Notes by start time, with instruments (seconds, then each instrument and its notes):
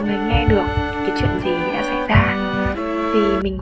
0.00 cello D4, viola D4, saxophone A4, oboe F#5
1.41 cello B3, saxophone B4, oboe G5
1.73 saxophone C#5
2.08 cello G3, viola B3, saxophone D5, oboe F#5
2.74 cello A3, viola E4, saxophone C#5, oboe E5